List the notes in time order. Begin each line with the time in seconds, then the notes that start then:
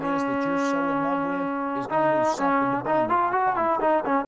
0.00 C#4
1.89 D#4
2.37 C#4
2.86 D#4
3.09 F4
3.32 F#4
3.56 E4
3.80 D#4
4.05 C#4